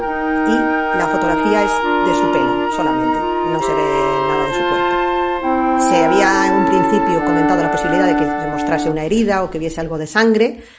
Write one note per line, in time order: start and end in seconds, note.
0.00 1.81 D#4
0.00 1.82 D#4
0.00 3.58 A#4
0.00 1.34 G5
1.39 1.82 G#5
1.81 2.69 D4
1.81 2.70 F4
1.81 4.50 A#5
2.69 3.59 D#4
2.69 3.16 D#4
3.18 3.59 F4
3.59 4.49 E4
3.59 4.49 G4
3.59 5.83 C5
4.50 5.39 F4
4.50 5.40 F4
4.50 5.39 A5
5.39 6.29 C4
5.39 7.17 E4
5.39 6.31 G5
5.89 6.29 A#4
6.29 7.16 C#4
6.29 8.98 A4
6.29 7.19 A5
7.16 8.95 D4
7.16 8.96 D4
7.16 8.98 F#5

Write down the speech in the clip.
Y la fotografía es de su pelo solamente. No se ve nada de su cuerpo se había en un principio comentado la posibilidad de que se mostrase una herida o que viese algo de sangre.